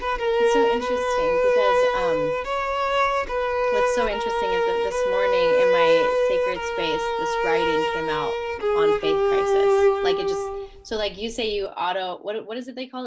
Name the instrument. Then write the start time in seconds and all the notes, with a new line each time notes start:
violin
0.00 B4
0.18 A#4
0.80 B4
2.44 C#5
3.28 B4
4.10 A#4
4.91 B4
6.54 A#4
8.60 G#4
9.01 G4